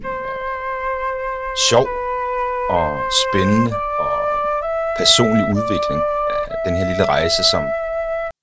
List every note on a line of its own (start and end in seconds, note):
0.03 1.84 C5
1.84 2.75 B4
2.75 3.68 C5
3.69 4.62 D5
4.62 5.54 E5
5.54 6.46 D5
6.48 8.31 E5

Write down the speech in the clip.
øh, sjov og spændende og personlig udvikling af den her lille rejse, som